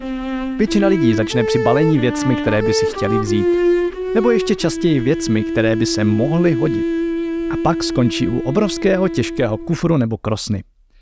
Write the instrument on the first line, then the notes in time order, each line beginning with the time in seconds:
viola
0.00 C4
0.67 E4
1.30 A4
1.94 D4
2.58 A4
2.94 G4
3.25 F4
3.92 F#4
4.60 E4